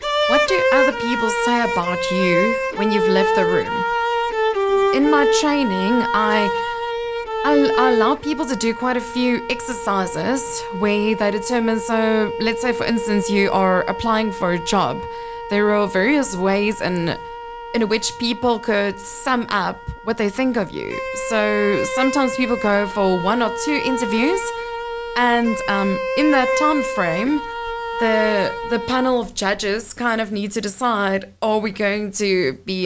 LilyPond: \new Staff \with { instrumentName = "violin" } { \time 4/4 \tempo 4 = 66 d''8 c''8 ais'4 c''4 a'4 | ais'8. a'16 g'8 a'8 ais'2 | a'4 ais'2.~ | ais'1~ |
ais'1~ | ais'2. c''4~ | c''4 ais'2. | c''2 ais'2 | }